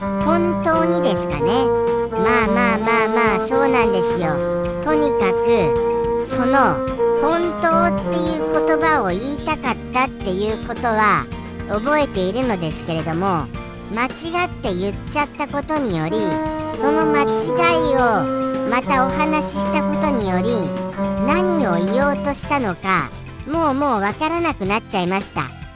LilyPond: \new Staff \with { instrumentName = "bassoon" } { \time 4/4 \tempo 4 = 86 g4 f4 ais4 a8 g8 | a4 ais4 f4 ais4~ | ais4 c'4 ais8 gis8 g8 f8 | dis4 ais2.~ |
ais1~ | ais2. dis'4 | a4 b4 c'4 fis4 | g4 fis4 g2 | }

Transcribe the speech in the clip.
本当にですかね。まあまあまあまあそうなんですよ。とにかくその本当っていう言葉を言いたかったっていうことは覚えているのですけれども間違って言っちゃったことによりその間違いをまたお話ししたことにより何を言おうとしたのかもうもうわからなくなっちゃいました。